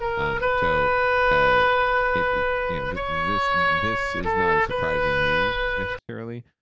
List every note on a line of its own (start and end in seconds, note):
0.00 0.41 A#4
0.41 2.95 B4
2.95 4.24 C#5
4.24 4.67 A4
4.69 5.98 B4